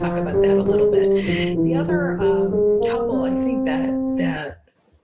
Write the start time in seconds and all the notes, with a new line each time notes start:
0.00 F3
0.32 G3
0.66 G#3
0.91 G3
1.27 F3
1.55 E3
1.87 F3
2.19 G3
2.51 G#3
2.80 A#3
3.10 C4